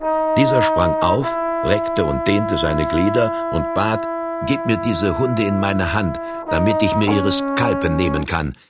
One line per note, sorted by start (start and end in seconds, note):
0.00 1.18 D#4
1.21 6.46 E4
6.46 7.05 D#4
7.10 8.25 C#4